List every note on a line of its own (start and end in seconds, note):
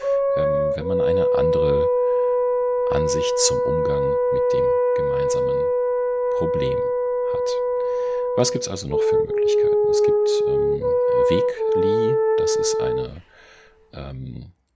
0.00 0.77 C#5
0.80 8.87 B4
8.90 9.27 A4
9.27 10.80 G#4
10.80 11.56 B4
11.56 13.10 A4